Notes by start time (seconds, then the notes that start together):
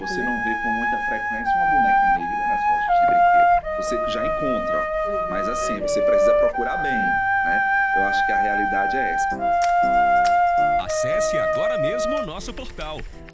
0.00 G#5
1.45 G5
2.18 G#5
2.88 F5
3.62 D#5
5.79 D5
6.52 G5
9.37 F5
10.84 D#5